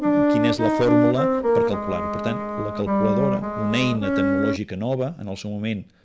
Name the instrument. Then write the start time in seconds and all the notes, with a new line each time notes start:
bassoon
0.00 D4
0.57 D#4
0.85 D4
1.16 C4
1.42 A#3
1.71 G#3
2.85 G3
3.40 G#3
4.00 C#4